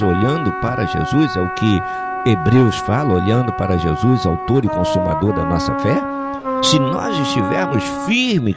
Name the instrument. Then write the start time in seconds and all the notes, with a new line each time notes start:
trombone
0.00 F#4
4.66 D#4
5.26 C#4
6.42 C4
7.00 C#4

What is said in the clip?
olhando para Jesus, é o que Hebreus fala, olhando para Jesus, autor e consumador da nossa fé, se nós estivermos firmes